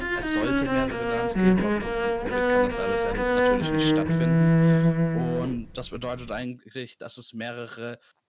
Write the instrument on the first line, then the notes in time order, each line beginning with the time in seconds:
cello
0.00 F4
0.22 D#4
0.44 C#4
0.66 C4
0.90 A#3
1.34 F#3
1.60 G#3
1.80 A#3
2.30 B3
2.70 A#3
3.16 B3
3.60 D#3
4.08 E3